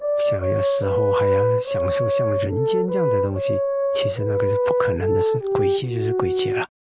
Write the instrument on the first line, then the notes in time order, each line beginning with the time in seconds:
horn
0.00 D5
0.40 C#5
0.81 B4
1.64 C#5
2.48 A4
2.88 B4
3.32 C#5
4.16 B4
4.98 A4
5.40 G4
5.82 F#4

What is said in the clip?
想要死后还要享受像人间这样的东西，其实那个是不可能的事。鬼界就是鬼界了，